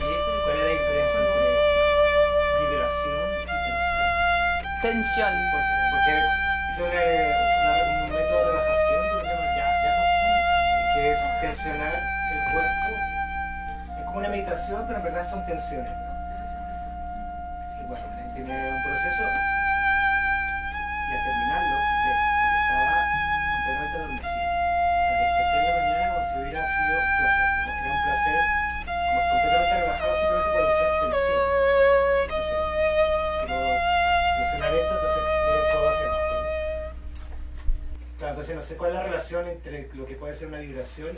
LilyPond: \new Staff \with { instrumentName = "violin" } { \time 4/4 \tempo 4 = 52 d''2. f''4 | g''2 f''4 dis''4 | f''2 g''2 | f''1 |
g''2 gis''2~ | gis''4 f''2 g''4 | gis''4 f''4 dis''4 cis''4 | dis''4 f''4 dis''2 | }